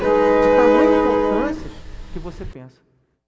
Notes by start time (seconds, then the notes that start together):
0.00 G#3 D#4 G#4 B4